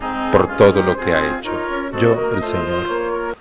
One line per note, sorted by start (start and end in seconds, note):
0.00 0.47 G#2
0.00 0.49 C4
0.00 0.46 D#4
0.00 0.69 G#4
0.47 0.95 G#3
0.47 0.97 C#4
0.47 0.71 F4
0.72 0.96 G4
0.72 0.92 A#4
0.92 1.43 C4
0.92 1.44 F4
0.92 1.43 G#4
0.92 1.40 C5
1.43 1.68 D#4
1.43 1.89 F4
1.43 1.91 A#4
1.43 1.91 C#5
1.69 1.93 C#4
1.89 2.15 C4
1.89 2.37 F#4
1.89 2.16 A4
1.89 2.85 D#5
2.15 2.39 A#3
2.15 2.41 A#4
2.40 2.64 A3
2.40 3.34 F4
2.40 3.12 C5
2.64 2.88 F3
2.85 3.34 A#3
2.85 3.33 C#5
3.12 3.34 A#4